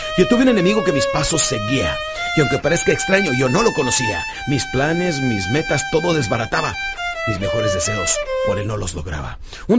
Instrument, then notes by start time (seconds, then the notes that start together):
violin
0.00 D#5
0.45 C#5
1.30 D#5
2.15 F5
2.63 G5
3.46 A5
4.34 G5
6.52 A5
6.73 G5
6.97 F5
7.15 E5
7.40 D5
7.84 E5
8.14 D5
8.25 C5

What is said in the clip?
yo tuve un enemigo que mis pasos seguía y aunque parezca extraño, yo no lo conocía. Mis planes, mis metas, todo desbarataba. Mis mejores deseos, por él no los lograba. Un